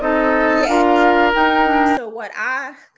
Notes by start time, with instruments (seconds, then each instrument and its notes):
0.00 bassoon C4, clarinet D#4, oboe A4, flute D#5
0.65 bassoon D4, clarinet F4, oboe A#4, flute F5
1.33 clarinet D#4, bassoon D#4, flute G5
1.65 clarinet D4